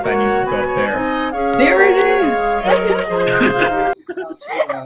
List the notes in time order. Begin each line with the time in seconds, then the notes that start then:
0.00 A#3 F#4 C#5 F#5
0.44 B3 B4 G#5
0.67 C#5
0.90 C4 D#4 D#5
1.31 C#4 G#4 C#5 F5
1.75 A#3 F#4 F#5
2.18 G#3 G#4 F5
2.61 F#3 A#4 D#5
3.07 F3 G#4 C5
3.51 F4 F5
3.69 D#4 G4